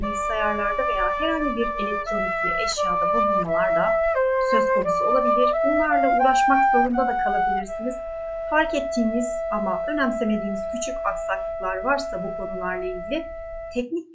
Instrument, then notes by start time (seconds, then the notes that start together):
flute
0.01 D5
2.05 E5
2.76 D5
3.47 E5
4.14 C5
4.84 D5
5.52 E5
5.89 F5
6.19 G5
6.92 F#5
7.60 E5